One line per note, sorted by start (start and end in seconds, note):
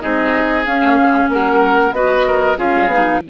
0.00 0.66 C4
0.00 0.64 D#4
0.00 1.30 G#4
0.00 0.64 D#5
0.65 1.28 C#4
0.65 1.94 C#4
0.65 1.29 F5
1.28 1.91 A#3
1.28 1.95 A#4
1.28 1.93 F#5
1.91 2.55 B3
1.91 2.56 F#4
1.91 2.27 B4
1.91 2.57 D#5
2.27 2.58 A#4
2.56 2.86 C#4
2.56 2.88 F4
2.56 3.21 G#4
2.56 3.21 F5
2.86 3.18 B3
2.86 3.21 D#4